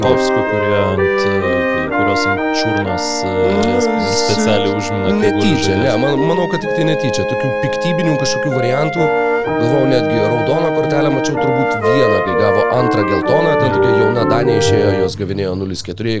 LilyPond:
<<
  \new Staff \with { instrumentName = "trumpet" } { \time 4/4 \tempo 4 = 127 c''2 d''4 dis''4 | f''4 g''4 f''2~ | f''2. g''4~ | g''4 ais''4 gis''2~ |
gis''2 f''2 | g''1 | f''4 dis''4 d''4 c''4 | d''4 ais'4 a'8 g'4. | }
  \new Staff \with { instrumentName = "horn" } { \time 4/4 g'4 c''4 b'4 c''4 | ais'1~ | ais'1~ | ais'2 c''2~ |
c''2. ais'4~ | ais'1~ | ais'4 c''4 ais'4 a'8 g'8 | a'4 g'4 fis'4 d'4 | }
  \new Staff \with { instrumentName = "trombone" } { \time 4/4 dis'2 g'2 | f'4 dis'4 d'2~ | d'2. dis'4~ | dis'1~ |
dis'2. d'4 | dis'1 | d'4 f'2 fis'8 g'8 | d'2 c'8 ais4. | }
  \new Staff \with { instrumentName = "tuba" } { \time 4/4 c'4 gis4 g4 c'4 | d'4 dis'4 ais2~ | ais2. dis'4~ | dis'4 g4 gis2~ |
gis2. ais4 | dis2. dis'4 | ais4 a4 ais4 dis'4 | fis4 g4 d4 g,4 | }
>>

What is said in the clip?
Tarkovskių, kurie ant, e, ku- kurios ant čiurnos e, Nu, specialiai užmina, Netyčia, ne, man, manau, kad tik tai netyčia. Tokių piktybinių kažkokių variantų, galvau netgi raudoną kortelę mačiau turbūt vieną, kai gavo antrą geltoną, ten mm. tokia jauna Danė išėjo, jos gavinėjo 0,4,